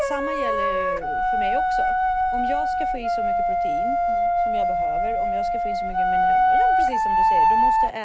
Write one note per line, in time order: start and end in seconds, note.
0.00 0.98 C#5
1.00 2.96 F#5
2.96 5.91 F5
5.91 6.89 F#5
6.90 7.89 A5